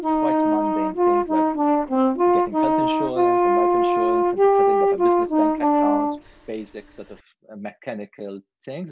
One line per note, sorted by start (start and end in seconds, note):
0.00 0.93 D#4
0.93 1.24 F4
1.25 1.54 D#4
1.54 1.85 D4
1.88 2.16 C4
2.16 2.47 F4
2.49 3.11 D#4
3.12 4.34 F4
4.34 4.95 G4
4.95 5.26 F4
5.27 5.58 D#4
5.58 6.19 D4